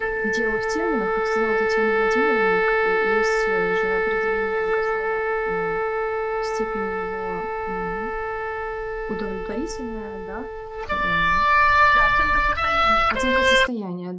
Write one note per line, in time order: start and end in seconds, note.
0.00 10.86 A4
10.88 12.56 D5
12.56 13.13 E5
13.15 13.67 C5